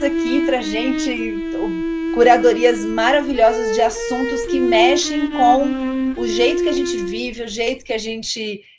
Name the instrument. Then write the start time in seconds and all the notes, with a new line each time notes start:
viola
0.00 E4
0.58 D#4
1.16 E4
3.34 A4
3.94 A#4
4.46 F4
5.04 D#4
5.31 D4
5.58 C4
6.16 F4